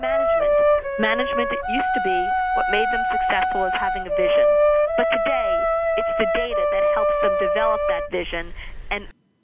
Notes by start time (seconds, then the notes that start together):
0.00 E5
0.39 D5
0.82 C#5
1.62 F#5
4.08 D5
4.86 E5
6.49 D5